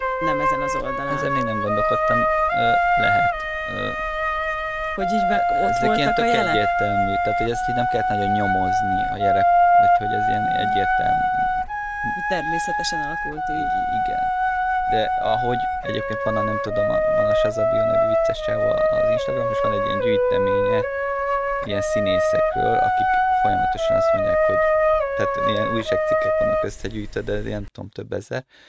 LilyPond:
\new Staff \with { instrumentName = "flute" } { \time 4/4 \tempo 4 = 72 c''4 cis''4 dis''4 f''4 | dis''2 f''2~ | f''4 fis''2 f''4 | fis''2 gis''2 |
fis''2. cis''4 | dis''4 e''4 dis''4 cis''4 | b'4 cis''4 dis''4 fis''4~ | fis''8 e''8 dis''4 cis''4 dis''4 | }